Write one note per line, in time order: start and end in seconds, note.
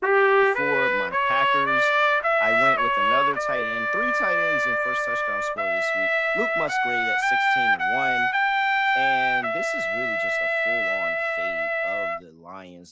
0.02 0.54 G4
0.54 1.10 B4
1.11 1.66 C#5
1.66 2.21 D5
2.23 2.77 E5
2.77 3.33 C#5
3.35 5.56 D5
5.56 6.67 E5
6.68 7.21 F#5
7.21 7.77 G5
7.79 8.33 F#5
8.33 9.43 G5
9.43 12.21 E5